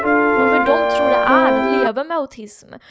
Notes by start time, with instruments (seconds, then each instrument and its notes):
0.00 tuba D4, trombone F4, horn A4, trumpet F5
0.36 tuba C4
0.64 tuba A#3, horn D5, trumpet G5
1.27 tuba C4, trombone E4, horn C5
1.60 horn G4